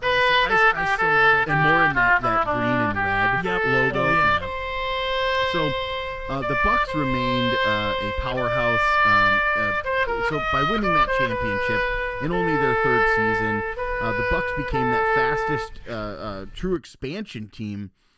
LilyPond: \new Staff \with { instrumentName = "oboe" } { \time 4/4 \tempo 4 = 122 b'4 a'8 g'8 a'4 g'4 | f'8 e'8 d'4 g'4 a'4 | d''4 c''2.~ | c''4 d''4 c''2~ |
c''4 d''2. | c''8 ais'8 dis''4 d''8 c''8 b'4~ | b'4 a'2. | b'2 a'2 | }